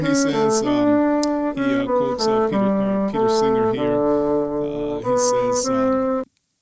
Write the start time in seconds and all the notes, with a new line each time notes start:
0.00 C#4
0.31 A3
0.62 D4
1.55 C#4
1.85 B3
2.18 A3
2.50 G3
3.12 A3
3.75 D3
5.02 B3
5.62 C4